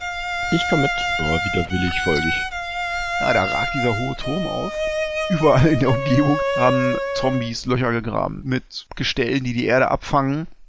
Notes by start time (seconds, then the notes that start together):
0.00 F5
1.69 F#5
2.50 F5
4.20 D#5
5.85 C#5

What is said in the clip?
Ich komme mit. Boah, widerwillig folge ich. Ja, da ragt dieser hohe Turm auf. Überall in der Umgebung haben Zombies Löcher gegraben mit Gestellen, die die Erde abfangen.